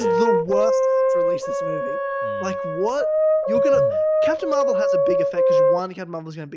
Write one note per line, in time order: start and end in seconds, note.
0.00 0.47 A#4
0.47 1.41 C5
1.41 2.94 C#5
2.97 3.43 D#5
3.43 3.90 C#5
3.90 4.37 D#5
4.39 5.33 C#5
5.33 5.79 C5